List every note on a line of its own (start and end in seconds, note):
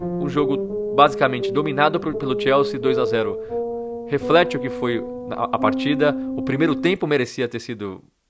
0.00 0.34 F3
0.35 0.68 G3
0.68 1.37 G#3
1.37 2.07 G3
2.12 2.81 G#3
2.81 3.49 A3
3.49 4.18 A#3
4.20 5.58 B3
5.58 6.96 C4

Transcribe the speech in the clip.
um jogo basicamente dominado pelo Chelsea 2 a 0 reflete o que foi a, partida. O primeiro tempo merecia ter sido.